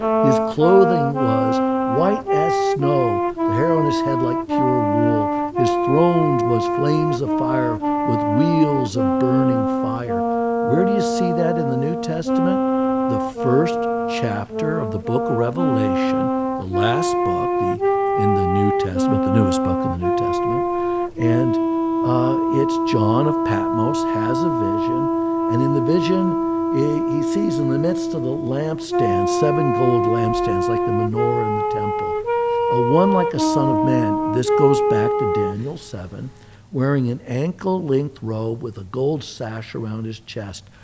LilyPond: \new Staff \with { instrumentName = "saxophone" } { \time 4/4 \tempo 4 = 54 a8 ais8 c'4 g'8 f'8 e'4 | d'4 f'4. dis'8 d'4 | c'4 ais2 c'4 | ais4 a8 ais8 c'4 f'4 |
g'4 c'4 f'4 e'4~ | e'1~ | e'2 f'2 | gis'4 ais'4 dis'4 gis'4 | }